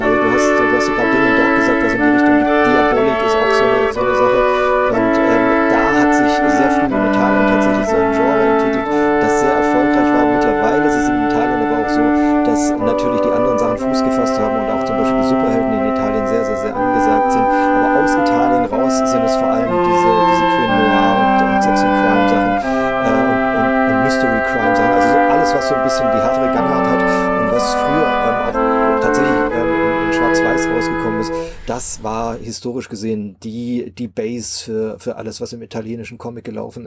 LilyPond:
<<
  \new Staff \with { instrumentName = "flute" } { \time 4/4 \tempo 4 = 61 d''4 e''4 fis''4 e''4 | d''4 e''4 fis''4 e''4~ | e''4 fis''2.~ | fis''4 d''4 e''2~ |
e''4 g''4. f''8 e''4 | a''4 g''4. f''8 e''4~ | e''4 f''4 e''4 d''4~ | d''4 c''4 b'2 | }
  \new Staff \with { instrumentName = "oboe" } { \time 4/4 a'2~ a'8 d''8 cis''4 | b'4 a'2 b'4 | a'1~ | a'4 g'2.~ |
g'1 | c''2 b'4 g'4~ | g'2. a'4 | b'4 e'8 fis'8 gis'2 | }
  \new Staff \with { instrumentName = "clarinet" } { \time 4/4 fis'4 e'4 d'8 a'4 g'8 | fis'4 e'4 d'8 cis'8 d'4 | cis'4 d'2.~ | d'2 c'2~ |
c'4 d'8 c'16 d'4~ d'16 c'4 | f'8 e'8 d'8 c'8 d'4 c'4~ | c'4 d'4 c'2 | b4 c'8 d'8 e'2 | }
  \new Staff \with { instrumentName = "bassoon" } { \time 4/4 d'4 cis'4 d'4 a4 | b4 cis'4 d'4 g4 | a4 d2. | d'4 b4 c'4 c4 |
c'4 b2 c'4 | f4 g2 c4 | c'4 b4 c'4 fis4 | gis4 a4 e2 | }
>>